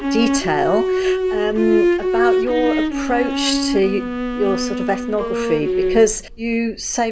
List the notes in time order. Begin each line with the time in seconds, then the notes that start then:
0.00 C#4
0.40 F#4
1.56 F4
1.99 F#4
2.49 D#4
2.90 C#4
3.82 B3
5.18 A#3
5.62 F#3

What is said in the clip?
detail um, about your approach to your sort of ethnography because you say